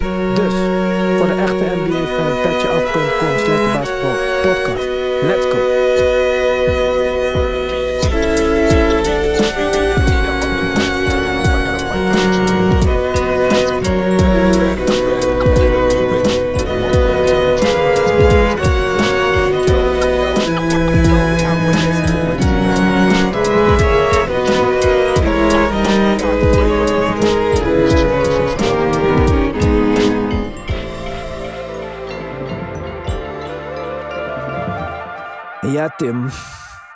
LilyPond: <<
  \new Staff \with { instrumentName = "violin" } { \time 4/4 \tempo 4 = 63 cis''2 dis''4 e''4 | fis''4 dis''2.~ | dis''8 e''4 fis''2~ fis''8~ | fis''4. dis''4 cis''4 b'8~ |
b'4. dis''4 f''4 fis''8~ | fis''8 dis''4 gis''2 fis''8~ | fis''8 e''4 dis''4 cis''8 dis''8 b'8 | cis''8 ais'8 b'4 ais'4 gis'4 | }
  \new Staff \with { instrumentName = "violin" } { \time 4/4 ais'2 b'2 | cis''4 b'2.~ | b'8 a'4. g'8 fis'4.~ | fis'8 ais'4 b'4 ais'4 fis'8~ |
fis'4. b'2 cis''8~ | cis''8 b'2. ais'8~ | ais'8 b'8 cis''8 b'4 ais'4 gis'8~ | gis'2 g'4 dis'4 | }
  \new Staff \with { instrumentName = "viola" } { \time 4/4 fis'2. gis'4 | fis'1~ | fis'8 e'4 d'4 cis'4.~ | cis'8 fis'2~ fis'8 e'8 dis'8~ |
dis'4. fis'4 gis'4 fis'8~ | fis'4. e'4 dis'4 cis'8~ | cis'8 gis'4 fis'4 e'8 dis'4~ | dis'4 e'8 cis'8 ais8 b16 cis'16 b4 | }
  \new Staff \with { instrumentName = "cello" } { \time 4/4 fis2 b4 ais8 gis8 | ais4 b2.~ | b8 cis'4 d'4 ais4.~ | ais8 fis4 b4 fis4 b,8~ |
b,4. b4 ais8 gis8 ais8~ | ais8 b4 e2 fis8~ | fis8 gis8 ais8 b8 ais8 gis8 g8 gis8~ | gis4 cis4 dis4 gis,4 | }
>>